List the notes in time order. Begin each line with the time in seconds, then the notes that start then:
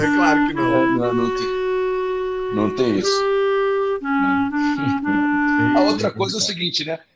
0.00 D4
0.53 E4
1.00 F#4
3.01 G4
4.00 C#4
4.50 D4
4.75 C#4
5.01 D4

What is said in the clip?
É claro que não. É, não, não, tem, não tem isso. É a outra coisa é o seguinte, né?